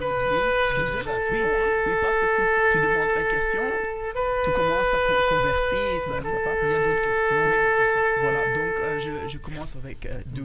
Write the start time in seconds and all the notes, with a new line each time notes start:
0.00 B4
1.05 A4
4.14 B4
6.23 A4